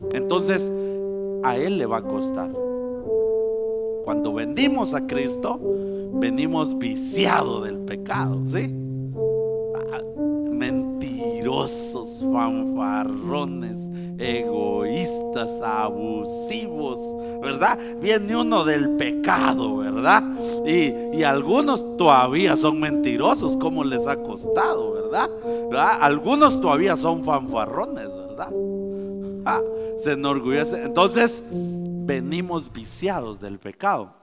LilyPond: \new Staff \with { instrumentName = "tuba" } { \time 4/4 \tempo 4 = 59 g2 c'8 b8 a4 | d'8 c'8 b8 g8 c'4 g4 | c4 a4 d'8 c'8 ais4 | c'4 f4 ais2~ |
ais2 dis'8 d'8 c'4 | ais2 dis'8 d'8 c'8 ais8 | a4 ais4 c'4 cis'4 | g4 a4 ais4 f4 | }